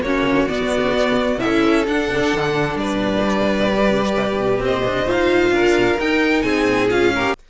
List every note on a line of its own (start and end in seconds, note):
0.00 0.46 A#3
0.00 0.49 C#4
0.00 1.42 F#4
0.00 0.48 C#5
0.48 1.39 B3
0.48 1.42 B3
0.48 1.39 D5
1.39 1.84 E4
1.39 2.80 A4
1.39 1.85 E5
1.45 1.87 C#4
1.87 2.33 D4
1.87 3.71 D4
1.87 2.77 F#5
2.33 2.75 D3
2.75 4.58 G3
2.75 4.63 B4
2.75 4.60 D5
3.72 5.05 G4
4.58 4.81 C4
4.64 5.53 C5
4.64 5.09 D#5
4.85 5.07 D4
5.05 5.50 D#4
5.05 5.97 F4
5.05 6.00 F5
5.50 5.96 D4
5.50 6.44 A#4
5.99 6.44 D#4
5.99 6.90 D#4
5.99 6.41 G5
6.41 6.90 C4
6.41 7.13 G#4
6.41 6.87 G#5
6.90 7.34 C#4
6.90 7.13 F4
6.90 7.34 F5
7.15 7.34 G4
7.15 7.34 A#4